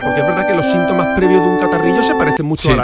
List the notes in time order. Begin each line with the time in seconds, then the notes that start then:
0.00 B3 D4 D5 G5
0.60 C4 E4
1.19 D4 F#4 A4 A5
1.81 C4